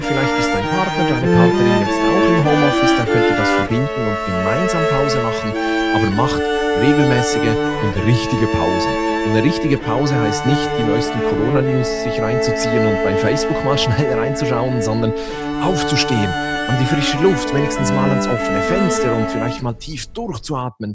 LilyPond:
<<
  \new Staff \with { instrumentName = "violin" } { \time 4/4 \tempo 4 = 98 f''4 g''4 a''2 | g''4 f''4 e''2~ | e''4 g''4 fis''2~ | fis''4 a''2. |
fis''2. e''4~ | e''1~ | e''4 fis''2.~ | fis''4 e''2. | }
  \new Staff \with { instrumentName = "violin" } { \time 4/4 ais'2 a'8 dis''8 cis''4 | d''4 a'8 b'8 cis''2~ | cis''2 a'2~ | a'8 b'8 cis''2. |
a'1~ | a'1~ | a'1 | b'2 a'2 | }
  \new Staff \with { instrumentName = "viola" } { \time 4/4 d'4 dis'4 f'4 e'4 | d'8 e'8 f'8 g'8 a'2~ | a'4 e'4 d'2~ | d'4 e'2. |
d'2. cis'4~ | cis'1~ | cis'4 d'2.~ | d'2 cis'8 b8 cis'4 | }
  \new Staff \with { instrumentName = "cello" } { \time 4/4 ais4 dis4 f8 g8 a4 | b8 cis'8 d'4 a2~ | a2 d'2 | d4 a2. |
d2 a8 d8 a4~ | a1~ | a4 d2 d'8 cis'8 | b8 a8 g4 a2 | }
>>